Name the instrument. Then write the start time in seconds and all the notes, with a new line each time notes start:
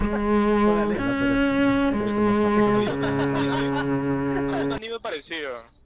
cello
0.00 G#3
0.98 C#4
1.93 G#3
2.86 C#3